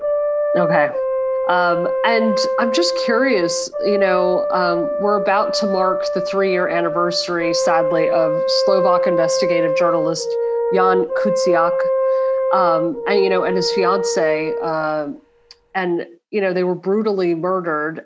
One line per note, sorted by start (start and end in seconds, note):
0.00 0.92 D5
0.92 3.69 C5
3.72 7.38 D5
7.38 10.15 C5
10.16 11.08 A#4
11.08 12.93 C5
12.93 14.78 A#4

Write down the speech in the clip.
Okay. Um, and I'm just curious, you know, um, we're about to mark the three year anniversary, sadly, of Slovak investigative journalist Jan Kuciak um, and you know, and his fiance, uh, and you know, they were brutally murdered.